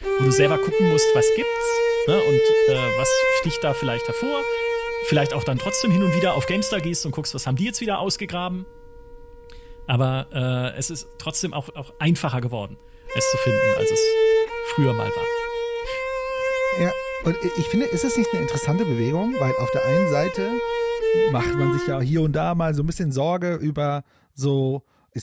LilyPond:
\new Staff \with { instrumentName = "violin" } { \time 4/4 \tempo 4 = 87 g'4 a'4 ais'4 a'4 | c''4 ais'2. | c''2 ais'2~ | ais'1~ |
ais'2. c''4 | a'4 ais'2 c''4~ | c''4 ais'2. | c''4. ais'4 a'8 f'4 | }